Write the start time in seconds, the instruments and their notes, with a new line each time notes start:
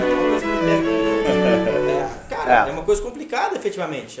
0.00 cello B3, viola D4, violin F#4 B4
0.21 cello A3
0.41 cello G#3, viola E4, violin B4 E5
0.60 cello E3, violin D5
0.83 cello A3, violin A4 C#5
1.02 cello G#3
1.24 cello F#3, viola D4, violin D5
1.47 viola E4
1.67 cello D3, viola F#4, violin B4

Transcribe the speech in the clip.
Até uma coisa que me perguntam. É, cara, é. É. uma coisa complicada, efetivamente.